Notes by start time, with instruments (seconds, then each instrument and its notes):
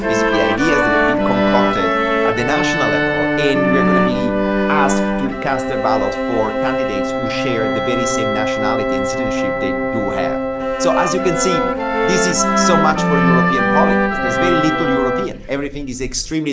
0.00 cello A3, horn E4, oboe A4 C5
0.31 oboe G4
0.56 cello B3, horn D4, oboe F#4 D5
0.85 cello A3
1.17 cello G3, oboe B4 E5
1.76 cello A3, horn C#4, oboe A4
2.35 cello D3, horn D4, oboe F#5
3.52 cello F#3, oboe D5
4.10 cello G3, oboe G4 B4
5.30 horn C4, cello C4, oboe E5
7.09 cello C3
10.60 cello C4
10.88 oboe D5
11.15 oboe E5
11.22 cello B3
11.76 cello A3, oboe A4 F5
12.33 cello G3, oboe E4 E5
12.94 cello F3, oboe A4 D5
13.52 cello G3, horn B3, oboe G4
14.10 cello C3, horn C4, oboe E5
14.71 horn B3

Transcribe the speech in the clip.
basically ideas that have been concocted at the national level. And we're going to be asked to cast their ballot for candidates who share the very same nationality and citizenship they do have. So as you can see, this is so much for European politics. There's very little European. Everything is extremely